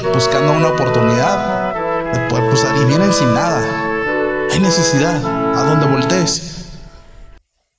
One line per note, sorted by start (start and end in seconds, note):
0.00 0.56 A#3
0.00 1.15 F#4
0.00 0.59 C#5
0.00 0.62 E5
0.56 0.85 B3
0.56 1.74 B4
0.56 1.15 D#5
0.86 1.15 A3
1.15 1.46 G#3
1.15 1.73 B3
1.15 2.30 E5
1.46 1.74 F#3
1.74 2.32 E3
1.74 4.06 E4
1.74 2.02 A4
2.04 2.33 G#4
2.32 2.89 A3
2.32 2.87 A4
2.32 2.89 C#5
2.87 3.46 G#3
2.87 3.45 B4
2.87 3.46 D5
3.46 4.02 A3
3.46 4.61 A4
3.46 4.04 C#5
4.02 4.60 D3
4.02 4.62 F#4
4.02 5.21 B4
4.61 5.19 E3
4.61 4.91 E4
4.61 5.19 G#4
4.93 5.21 D4
5.19 6.34 A2
5.19 6.36 C#4
5.19 6.37 E4
5.19 6.38 A4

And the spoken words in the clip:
buscando una oportunidad de poder cruzar. Y vienen sin nada. Hay necesidad. A donde voltees.